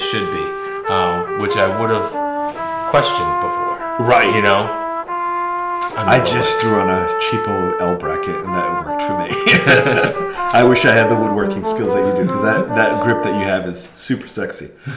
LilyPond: \new Staff \with { instrumentName = "trombone" } { \time 4/4 \tempo 4 = 142 g'2 a'4 g'8 f'8 | e'4 d'4 e'4 f'4~ | f'4 e'4 f'4 e'4 | f'2 e'4 a'4~ |
a'2. g'4 | f'4 d'4 g'4 gis'4 | g'8 f'8 e'4 d'4 g8 a8 | b4 c'4 d'2 | }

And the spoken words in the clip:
should be, um, which I would have questioned before. Right. You know. I just threw on a cheapo L bracket and that worked for me. I wish I had the woodworking skills that you do because that, that grip that you have is super sexy.